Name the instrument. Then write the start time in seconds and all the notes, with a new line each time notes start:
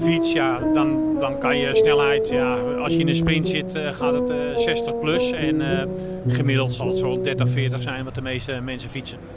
tuba
0.00 E4
0.61 D#4
1.13 C#4
1.42 B3
1.71 A3
2.29 B3
2.86 E3
3.42 F#3
4.00 B3
4.54 A#3
5.13 B3
5.38 D#3
5.69 F#3
6.24 B2
6.82 F#3
7.37 B2